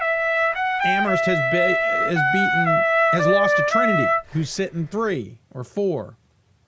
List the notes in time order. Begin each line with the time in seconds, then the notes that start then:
0.00 E5
0.55 F#5
0.80 G5
1.07 E5
2.14 F#5
2.66 E5
3.18 D5
3.70 E5